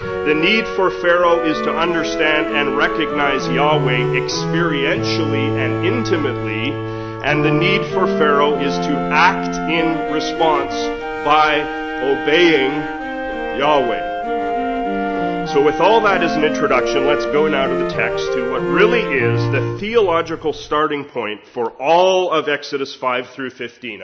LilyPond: <<
  \new Staff \with { instrumentName = "flute" } { \time 4/4 \tempo 4 = 97 cis''2 d''4 e''4 | cis''4 d''8 cis''8 b'2 | cis''2.~ cis''8. d''16~ | d''8. e''4 f''2~ f''16~ |
f''4.~ f''16 g''2~ g''16~ | g''2 f''2~ | f''4 g''4 f''8 dis''8 d''4 | dis''4 d''8 c''4. ais'4 | }
  \new Staff \with { instrumentName = "clarinet" } { \time 4/4 ais'2 b'2 | a'2. gis'4 | a'2.~ a'8. f'16~ | f'8. g'4 a'2 ais'16~ |
ais'1~ | ais'4 c''2 ais'4~ | ais'2 c''4 ais'4~ | ais'8 a'8 ais'4. a'8 f'4 | }
  \new Staff \with { instrumentName = "viola" } { \time 4/4 fis'2. e'4~ | e'4 d'8 e'8 fis'4 e'4~ | e'2.~ e'8. a16~ | a8. ais4 c'2 d'16~ |
d'16 dis'8 f'8 d'8 dis'2~ dis'16~ | dis'2. d'8 c'8 | d'4 dis'4 c'4 f'4 | dis'8 f'8 g'4 f'8. dis'16 d'4 | }
  \new Staff \with { instrumentName = "double bass" } { \time 4/4 fis2 b8 a8 gis4 | a8 gis8 fis8 e8 d4 e4 | a,2.~ a,8. d16~ | d8. g4 f2 ais16~ |
ais16 c'8 d'8 ais8 dis'2~ dis'16 | d'4 c'8 ais8 gis4 ais16 gis8. | g8 f8 dis4 a4 ais4 | g8 f8 dis4 f4 ais,4 | }
>>